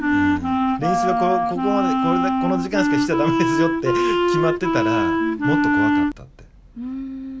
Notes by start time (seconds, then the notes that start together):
0.00 D4
0.40 C4
0.80 A#3
1.54 C4
2.71 D4
3.08 E4
3.82 F4
4.61 E4
5.38 D4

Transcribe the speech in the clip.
練習はこここまでこれだこの時間しかしちゃダメですよって決まってたら、うん。もっと怖かったって。